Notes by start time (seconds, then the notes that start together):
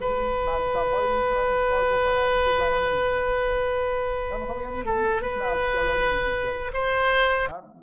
0.00 B4
4.85 A4
5.21 B4
6.73 C5